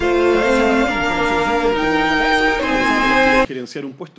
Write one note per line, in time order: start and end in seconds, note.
0.00 0.86 A3
0.00 0.41 F4
0.00 0.88 C5
0.00 1.72 F5
0.43 0.87 C4
0.87 1.73 A#3
0.87 1.74 D4
0.87 2.61 A#4
1.73 2.60 D#4
1.73 3.45 D#4
1.73 2.62 G5
2.61 3.45 C4
2.61 3.45 C5
2.61 3.45 G#5